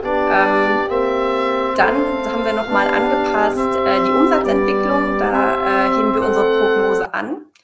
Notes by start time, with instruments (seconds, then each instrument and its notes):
0.00 tuba B3, trombone D4, horn G4, oboe D5
0.88 tuba A#3, trombone C4, oboe E5
1.77 tuba A3, horn A4, oboe F5
2.66 tuba B3, trombone D4, horn G4
3.54 tuba C4, trombone C4, oboe E5
4.43 trombone G3, tuba B3, oboe D5
5.30 trombone C4, tuba C4, oboe E5
6.17 tuba A3, horn A4, oboe F#5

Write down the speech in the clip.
Ähm, dann haben wir nochmal angepasst äh, die Umsatzentwicklung, da äh, heben wir unsere Prognose an.